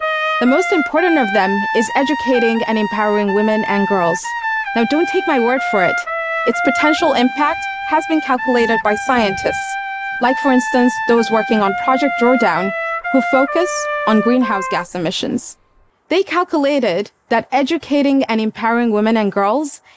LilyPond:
\new Staff \with { instrumentName = "trumpet" } { \time 4/4 \tempo 4 = 129 dis''4 f''4 g''4 a''4 | ais''4 g''8 ais''4. a''4~ | a''4 ais''8 a''8 g''2 | f''4 e''4 f''4 g''4~ |
g''2 a''4 g''4~ | g''2 a''2 | g''4 f''2 e''4 | f''4 d''2 c''4 | }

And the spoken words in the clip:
The most important of them is educating and empowering women and girls. Now, don't take my word for it. Its potential impact has been calculated by scientists, like, for instance, those working on Project Drawdown, who focus on greenhouse gas emissions. They calculated that educating and empowering women and girls